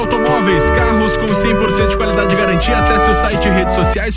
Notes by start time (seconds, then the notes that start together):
0.00 D3 F#4 A4 D5
1.29 G3 G4 B4
1.98 E3 C#5 E5
2.61 D3 A4 D5 F#5
3.29 E3 B3 G#4 E5
3.62 F#3 A4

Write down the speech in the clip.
Automóveis, carros com 100% de qualidade garantia. Acesse o site e redes sociais